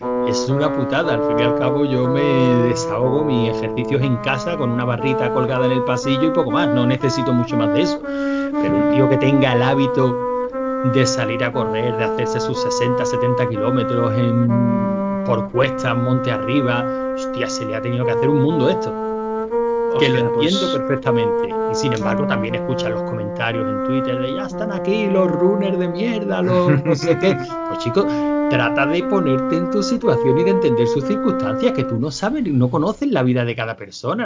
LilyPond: \new Staff \with { instrumentName = "bassoon" } { \time 4/4 \tempo 4 = 60 b,8 cis8 d4 e4 a,4 | gis4 a8 b8 c'8 d'8 e'8 d'8 | cis'8 d'4 b4 c'4 a8~ | a8 b4 c'4 g4 c'8~ |
c'2 ais8 a4 ais8~ | ais8 c'8 ais8 a8 g8 f4 c'8~ | c'8 f2~ f8 f'8 e'8 | d'4 c'4 ais4 c'4 | }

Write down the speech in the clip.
Es una putada. Al fin y al cabo, yo me desahogo mis ejercicios en casa con una barrita colgada en el pasillo y poco más. No necesito mucho más de eso. Pero un tío que tenga el hábito de salir a correr, de hacerse sus 60, 70 kilómetros por cuestas, monte arriba, hostia, se le ha tenido que hacer un mundo esto que lo entiendo pues perfectamente. Y sin embargo, también escuchan los comentarios en Twitter de ya están aquí los runners de mierda, los no sé qué. Pues chicos, trata de ponerte en tu situación y de entender sus circunstancias, que tú no sabes, no conoces la vida de cada persona.